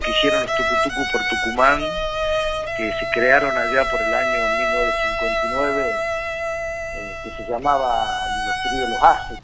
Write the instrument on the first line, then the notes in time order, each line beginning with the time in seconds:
violin
0.01 D#5
0.46 E5
0.89 F#5
1.58 E5
1.78 D#5
2.66 E5
7.63 F#5